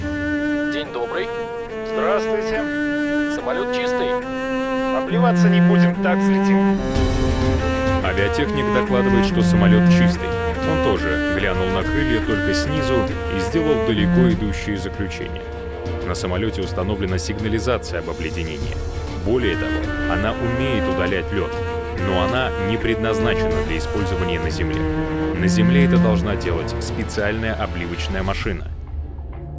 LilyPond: \new Staff \with { instrumentName = "cello" } { \time 4/4 \tempo 4 = 71 d'4 ais4 a4 d'4 | b4 c'4 f4 g4 | c4 c'8 ais8 gis8 g8 f4 | ais8 c'8 d'8 ais8 dis'8 d'8 c'8 ais8 |
a8 f8 ais2.~ | ais2. dis'8 d'8 | c'4 ais4 c'8 ais8 a4 | ais4 dis4 f4 ais,4 | }